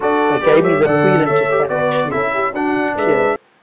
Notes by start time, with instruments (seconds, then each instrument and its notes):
0.00 tuba D4, trombone F#4, horn A4, trumpet D5
0.40 tuba G3, trombone G4, horn B4
0.61 horn C#5, trumpet E5
0.84 tuba D3, trombone A4, horn D5, trumpet F#5
1.25 tuba A3, horn C#5, trumpet E5
1.50 trombone G4
1.68 tuba B3, trombone F#4, horn B4, trumpet D5
2.10 tuba C#4, trombone E4, horn A4, trumpet E5
2.33 horn G4
2.51 tuba D4, trombone D4, horn F#4, trumpet F#5
2.94 tuba G#3, horn B4, trumpet E5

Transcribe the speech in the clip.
but gave me the freedom to say, actually, it's cleared,